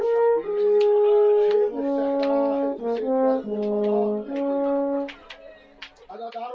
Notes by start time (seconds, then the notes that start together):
0.00 A#4
0.44 G#4
1.72 C#4
2.78 A#3
3.00 C4
3.44 G#3
4.26 C#4